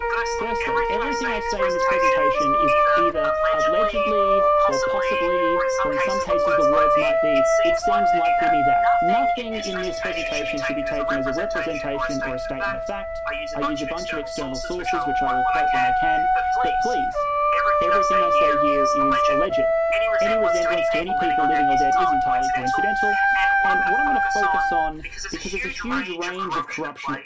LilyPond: \new Staff \with { instrumentName = "flute" } { \time 4/4 \tempo 4 = 77 ais'2 c''4 d''4 | dis''4 d''4 c''2 | d''4 e''4 f''2 | e''1~ |
e''2. fis''4~ | fis''2 d''2~ | d''4 e''2 fis''4~ | fis''4 g''2. | }